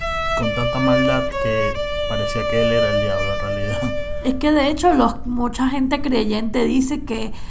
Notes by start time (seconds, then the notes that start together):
0.00 E5
0.42 D5
1.31 C#5
1.74 D5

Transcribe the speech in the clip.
con tanta maldad que parecía que él era el diablo en realidad. Es que de hecho mucha gente creyente dice que